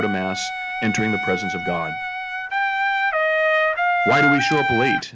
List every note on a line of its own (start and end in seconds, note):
0.00 2.50 F#5
2.50 3.12 G5
3.12 3.74 D#5
3.76 4.38 F5
4.38 5.00 G5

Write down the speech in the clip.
to Mass, entering the presence of God? Why do we show up late?